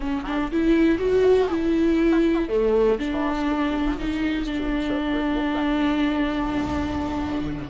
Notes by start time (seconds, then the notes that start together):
0.00 C#4
0.26 D4
0.51 E4
0.98 F#4
1.49 E4
2.49 A3
2.99 D4
3.98 D#4
4.46 D4